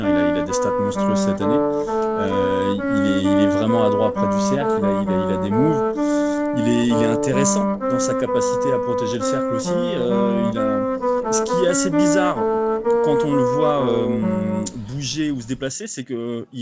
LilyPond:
\new Staff \with { instrumentName = "bassoon" } { \time 4/4 \tempo 4 = 131 d'4 b4 g4 d4 | a4 b4 cis'4 d'4 | b4 g4 a8 g8 fis4 | a4 d'2 d4 |
g4 c'4 b2 | c'4 f4 g4 c'4 | b8 a8 b8 cis'8 d'4 a4 | ais4 b4 b,4 fis4 | }